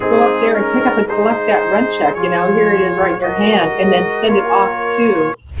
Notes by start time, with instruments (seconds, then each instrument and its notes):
0.00 tuba G#3, trombone C4, horn D#4, trumpet G#4
0.52 trombone C#4, trumpet A#4
1.08 trombone D#4, horn G#4, trumpet C5
2.14 tuba F3, trombone F4, trumpet C#5
3.21 tuba F#3, trombone F#4, horn A#4, trumpet D#5
3.73 tuba G#3
4.27 tuba A#3, trombone F4, trumpet C#5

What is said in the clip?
go up there and pick up and collect that rent check. You know, here it is right in your hand, and then send it off to